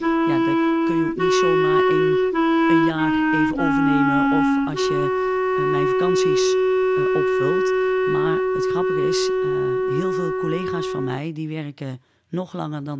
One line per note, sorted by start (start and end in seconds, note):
0.01 1.16 E4
1.16 2.32 F#4
2.32 2.91 E4
2.94 3.53 D#4
3.53 4.71 C#4
4.72 11.18 F#4